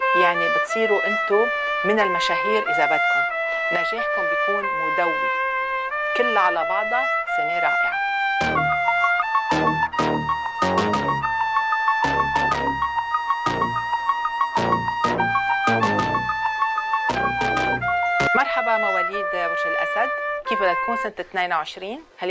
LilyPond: \new Staff \with { instrumentName = "trumpet" } { \time 4/4 \tempo 4 = 91 c''8 d''8 e''4 d''4 c''4 | f''4 e''4 d''4 c''4~ | c''4 d''4 e''4 f''4 | g''4 f''4 a''4 ais''4~ |
ais''4 a''2 ais''4~ | ais''2. g''4 | a''2 g''4 f''4 | e''4 d''2 c''4 | }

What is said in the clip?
يعني بتصيروا أنتم من المشاهير إذا بدكم نجاحكم بيكون مدوي. كلها على بعضها سنة رائعة. مرحبا مواليد برج الأسد. كيف بدها تكون سنة 22 هل